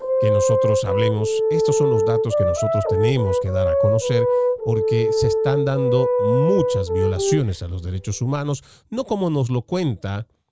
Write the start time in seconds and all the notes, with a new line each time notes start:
0.00 C5
0.85 B4
1.16 A4
2.29 D5
2.57 E5
2.85 A4
3.16 B4
3.45 C#5
4.00 B4
4.58 A4
5.72 B4
6.86 A4
7.15 G4